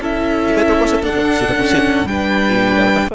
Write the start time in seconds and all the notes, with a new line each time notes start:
0.00 C#4 E4 A4 E5
1.02 D4 F#5
1.56 C#4
2.05 G3 D4 B4 G5